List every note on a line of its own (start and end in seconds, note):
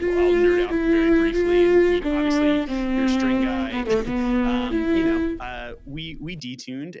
0.00 0.67 F4
0.70 1.33 E4
1.33 2.00 F4
2.03 2.67 D4
2.67 3.68 C4
3.71 3.86 B3
3.86 4.03 A3
4.05 4.70 B3
4.70 5.38 E4